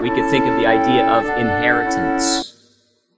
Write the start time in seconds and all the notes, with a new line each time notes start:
0.00 C#4 E4 A4 A5
0.63 G5
1.21 D4 F#5
1.82 C#4 E4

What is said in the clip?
We could think of the idea of inheritance.